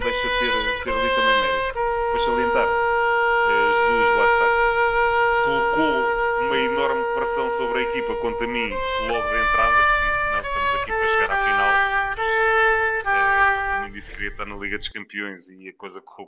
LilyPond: \new Staff \with { instrumentName = "oboe" } { \time 4/4 \tempo 4 = 138 b'2 c''2 | ais'1~ | ais'1~ | ais'1~ |
ais'1 | c''4 d''2. | cis''4 a'4 g'2 | a'2 g'2 | }